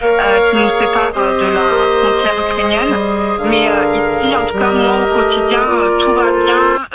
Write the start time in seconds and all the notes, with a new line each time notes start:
0.00 A#3 A#4 C#5 F5
0.54 G#4
1.11 C4 G4 C5 D#5
1.69 A#3
2.24 G#3 G#4
2.87 G3
3.37 D3 A#4 F5
4.52 G3 G4 D#5
5.09 A3
5.66 A#3 F4 D5
6.22 A4 C5